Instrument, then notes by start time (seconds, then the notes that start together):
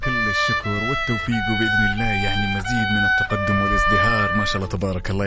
oboe
0.02 D5
0.63 E5
1.31 F#5
1.96 G5
2.64 F#5
3.28 D5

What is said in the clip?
كل الشكر والتوفيق وبإذن الله. يعني مزيد من التقدم والازدهار. ما شاء الله تبارك الله.